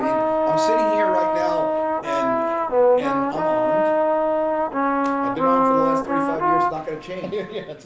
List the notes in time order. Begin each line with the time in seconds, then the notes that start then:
0.00 D#4
2.03 E4
2.69 B3
3.01 C#4
3.36 D#4
4.72 C#4
5.37 C4
6.05 C#4
6.39 F4